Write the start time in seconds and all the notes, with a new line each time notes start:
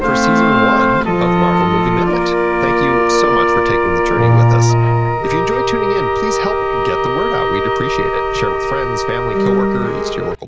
0.00 A3 C4 C5 F5
1.04 F3 F4 A4 D#5
2.05 A#3 A#4 D5
4.16 A#2
4.68 D#5
5.18 D#3 G4
9.32 G3
9.84 G#3